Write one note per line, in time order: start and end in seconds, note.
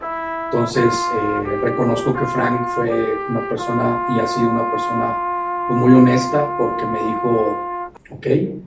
0.01 0.74 E4
0.74 1.45 F4
1.45 2.14 G4
2.14 2.87 F4
2.89 3.58 G4
3.58 7.91 F4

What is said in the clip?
Entonces, eh, reconozco que Frank fue una persona y ha sido una persona pues, muy honesta porque me dijo, ok,